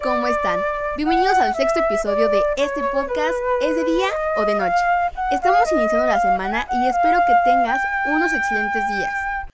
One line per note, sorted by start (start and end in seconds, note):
0.00 1.00 D5
1.03 1.53 F#5
1.53 2.04 E5
2.05 2.56 D5
2.57 3.07 C#5
3.07 4.08 B4
4.08 4.59 D#5
4.59 5.10 F5
5.15 5.41 F#5
5.41 5.65 F5
5.65 6.13 D#5
6.13 6.38 F5
6.42 6.51 F#5
6.51 6.64 G#5
6.67 6.92 F#5
6.92 7.66 F5
7.66 9.46 G5